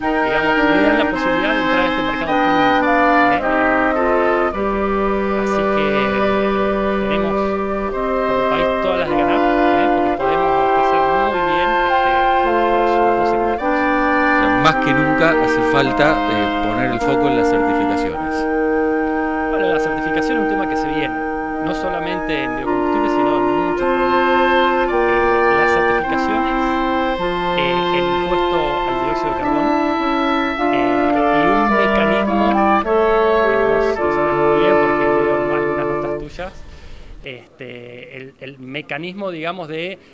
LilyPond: <<
  \new Staff \with { instrumentName = "flute" } { \time 4/4 \tempo 4 = 53 g''4 gis''4 g''8 f''8 dis''4 | d''2. dis''4 | f''4 g''4 a''8 g''8 f''4 | g''2 f''2 |
g''2.~ g''8 gis''8 | ais''4 a''4 g''2 | a''2. f''4 | e''8 f''16 g''16 e''4 d''2 | }
  \new Staff \with { instrumentName = "oboe" } { \time 4/4 ais'4 c''4 dis''8 d''8 g'8 a'8 | b'2. c''4 | b'4 c''2. | d''4 g'4 c''4 ais'4~ |
ais'1~ | ais'4 c''4 d''4 c''4~ | c''2 e''4. d''8~ | d''8 cis''16 d''16 cis''4 a'2 | }
  \new Staff \with { instrumentName = "clarinet" } { \time 4/4 dis'2 d'4 dis'8 f'8 | g'1 | f'4 g'4 f'2 | d'4 dis'2 d'4 |
dis'1 | f'2. e'4 | f'2 e'4 f'8 a'8 | ais'8 e'8 a'8 g'8 f'2 | }
  \new Staff \with { instrumentName = "bassoon" } { \time 4/4 dis'8 d'8 c'4 b4 c'4 | g2. c'4 | d'4 e'4 f'4 a4 | b4 c'8 ais8 gis4 ais4 |
dis2. dis'4 | d'4 c'4 ais4 c'4 | f4 f'8 e'8 d'8 cis'8 d'4 | g4 a4 d2 | }
>>